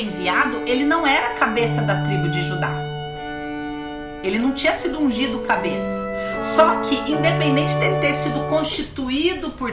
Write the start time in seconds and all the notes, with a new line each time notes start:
0.00 D4 A4 F#5
1.58 D3
3.16 D4
4.35 C#4
4.76 B3 B4
5.15 A3
5.53 G3 E5
6.34 A3 C#4 A4
7.11 D3 F#4 D5